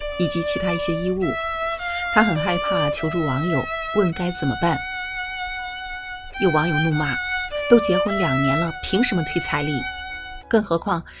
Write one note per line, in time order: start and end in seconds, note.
0.00 1.17 D5
1.22 1.78 E5
1.78 2.35 F5
2.35 2.94 D5
2.97 4.11 E5
4.11 6.32 F#5
6.33 6.91 G5
6.91 7.50 F#5
7.50 8.08 D5
8.08 8.66 E5
8.66 10.43 F#5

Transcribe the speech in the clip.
以及其他一些衣物。她很害怕，求助网友问该怎么办。有网友怒骂。都结婚两年了，凭什么退彩礼？更何况